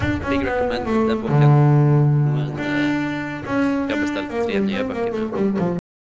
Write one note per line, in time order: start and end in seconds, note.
0.00 0.20 D4
0.23 0.44 C#4
0.44 0.85 B3
0.85 1.28 A3
1.28 2.57 D3
2.58 3.43 D4
3.45 3.88 C#4
3.88 4.30 D4
4.30 4.50 A#3
4.50 4.71 G3
4.71 4.92 C4
4.92 5.12 A#3
5.12 5.33 A3
5.35 5.57 G3
5.58 5.79 F3